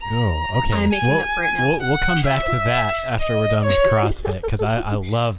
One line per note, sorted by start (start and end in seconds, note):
0.00 0.90 A#5
0.90 1.79 G#5
1.79 2.23 F#5
2.23 3.15 E5
3.19 3.62 D#5
3.62 4.08 C#5